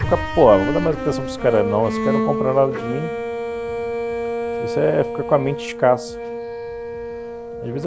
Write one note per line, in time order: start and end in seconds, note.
0.02 0.46 D#4
0.46 0.92 D4
0.92 1.38 C4
1.38 1.83 A#3
1.83 2.75 A3
2.77 7.84 A#3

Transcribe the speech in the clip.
fica, pô, vou dar mais atenção pra esse cara. Não, esse cara não compra nada de mim. Isso é ficar com a mente escassa. Às vezes